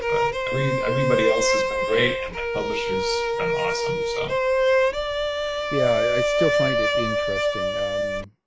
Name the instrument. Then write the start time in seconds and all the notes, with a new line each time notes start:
violin
0.00 A#4
0.32 C5
2.33 A#4
4.28 C5
4.93 D5